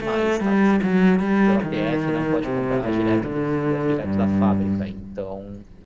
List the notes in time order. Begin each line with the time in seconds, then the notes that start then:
0.00 A3
0.40 G3
0.82 F#3
1.19 G3
1.63 D#3
2.44 C3
2.82 A2
3.23 D3
4.03 G2